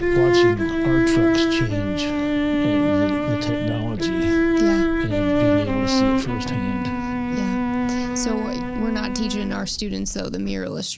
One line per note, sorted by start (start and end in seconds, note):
0.00 0.57 F4
0.58 1.69 E4
1.69 3.96 D4
3.99 5.10 E4
5.10 5.66 D4
5.66 6.23 C4
6.26 9.66 B3